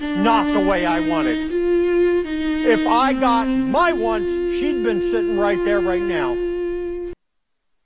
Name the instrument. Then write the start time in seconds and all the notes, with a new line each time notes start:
viola
0.00 D4
0.74 D#4
1.50 F4
2.24 D#4
2.99 C4
3.76 F4